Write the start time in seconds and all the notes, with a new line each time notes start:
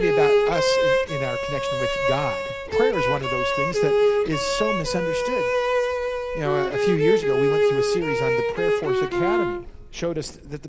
0.00 G#4
0.52 C5
1.07 C#5
2.71 A4
2.92 B4
3.23 C#5
3.73 G#4
4.31 C#5
4.83 B4
6.43 F#4
6.71 G#4
6.98 A4
7.22 G#4
8.00 A#4
8.56 G#4
8.85 F#4
9.10 F4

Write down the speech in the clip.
be about us in, in our connection with God. Prayer is one of those things that is so misunderstood. You know, a, a few years ago, we went through a series on the Prayer Force Academy. Showed us that the